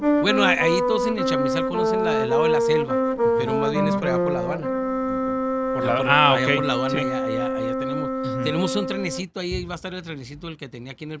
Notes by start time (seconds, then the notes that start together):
0.00 D4
0.26 C4
0.57 B3
1.16 C4
1.72 A3
2.27 A#3
2.87 C4
3.17 A#3
3.45 A3
3.73 G3
4.01 F3
4.60 C4